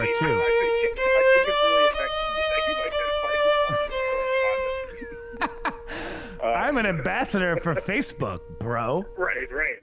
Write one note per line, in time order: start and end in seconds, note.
0.00 0.93 A#4
0.97 1.44 C5
1.44 1.92 D5
1.94 2.90 D#5
2.91 3.88 D5
3.90 4.87 C5
4.87 9.68 A#4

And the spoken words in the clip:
really- too. I think, I think it's really affecting you that you've identified yourself as a correspondent. I'm an ambassador for Facebook, bro. Right, right.